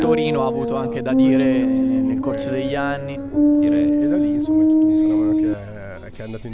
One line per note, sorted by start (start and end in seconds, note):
0.00 1.09 A#3
1.09 2.20 C4
2.20 3.31 C#4
3.33 4.43 D4
4.43 5.54 D#4